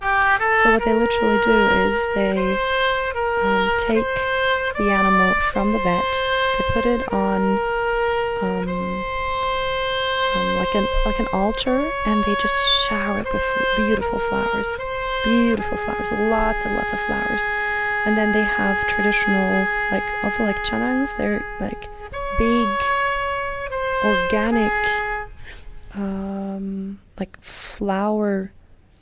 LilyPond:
\new Staff \with { instrumentName = "oboe" } { \time 4/4 \tempo 4 = 76 g'8 a'8 ais'2 c''4 | ais'4 c''4 d''4 c''4~ | c''4 ais'2 c''4~ | c''2~ c''8. cis''4~ cis''16~ |
cis''8. c''4 ais'4 c''4 gis'16~ | gis'1~ | gis'1 | cis''2 c''4 gis'4 | }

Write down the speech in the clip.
So, what they literally do is they um, take the animal from the vet, they put it on um, um, like an like an altar, and they just shower it with beautiful flowers, beautiful flowers, lots of lots of flowers. And then they have traditional like also like canangs they're like big organic um, like flower